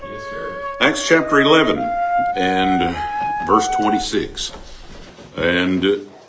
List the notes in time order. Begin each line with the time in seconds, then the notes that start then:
0.00 C#5
1.16 D#5
1.75 F5
2.32 F#5
2.93 G#5
3.49 F#5